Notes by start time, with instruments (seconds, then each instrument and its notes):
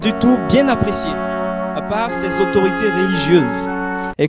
0.00 bassoon F#2, clarinet A3, oboe C#4, flute F#4
1.05 bassoon F#3
2.04 bassoon F3, clarinet C#4, flute G#4, oboe G#4
3.10 bassoon F#3, flute A4
3.65 oboe F#4